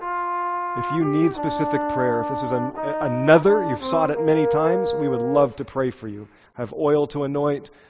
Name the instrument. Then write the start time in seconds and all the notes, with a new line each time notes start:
trombone
0.00 F4
1.01 G4
1.35 D4
2.75 D#4
3.45 D4
3.80 C4
4.13 A#3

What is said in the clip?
If you need specific prayer, if this is an, another, you've sought it many times, we would love to pray for you. Have oil to anoint.